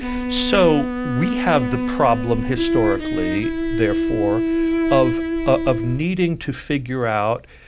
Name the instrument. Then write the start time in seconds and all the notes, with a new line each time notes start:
viola
0.00 B3
2.56 E4
3.00 D#4
3.41 E4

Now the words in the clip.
So we have the problem historically, therefore, of uh, of needing to figure out.